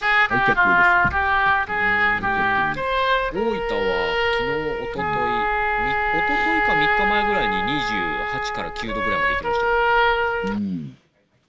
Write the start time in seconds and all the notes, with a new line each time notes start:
0.01 G#4
0.29 G4
0.55 F4
1.11 G4
1.67 G#4
2.21 G4
2.76 C5
3.35 A#4
4.96 G#4
8.87 C#5
9.43 A#4